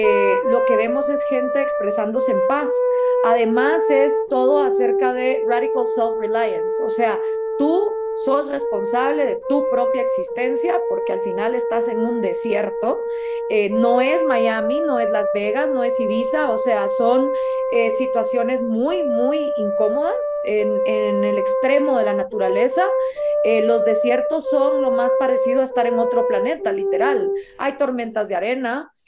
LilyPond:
\new Staff \with { instrumentName = "horn" } { \time 4/4 \tempo 4 = 70 b'8 c''8 d''4. c''8 b'4 | a'4 g'4 a'2~ | a'2 ais'4 c''4 | ais'1 |
c''4 d''4 c''2~ | c''2 d''2 | c''2 b'8 c''8 d''4~ | d''8 c''4. b'4 g'4 | }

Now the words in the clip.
lo que vemos es gente expresándose en paz. Además, es todo acerca de radical self-reliance, o sea, tú sos responsable de tu propia existencia porque al final estás en un desierto. Eh, no es Miami, no es Las Vegas, no es Ibiza, o sea, son eh, situaciones muy, muy incómodas en, en el extremo de la naturaleza. Eh, los desiertos son lo más parecido a estar en otro planeta, literal. Hay tormentas de arena,